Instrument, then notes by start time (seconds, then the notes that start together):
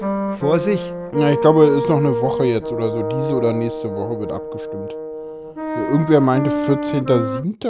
bassoon
0.00 G3
0.39 F3
1.12 A#3
2.59 D#3
5.55 D#4
6.32 D4
7.04 C4